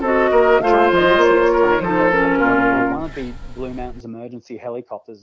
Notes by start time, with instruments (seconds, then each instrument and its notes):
0.00 bassoon C4, clarinet F#4, oboe A4, flute D#5
0.31 bassoon A#3, oboe A#4
0.60 bassoon A3, clarinet F4, oboe C5, flute F5
0.91 bassoon F3, flute D#5
1.17 bassoon A#3
1.23 flute C#5
1.52 oboe A#4
1.80 bassoon F3, clarinet D#4, oboe A4, flute C5
2.11 clarinet C#4, flute A#4
2.38 bassoon A#2, oboe F4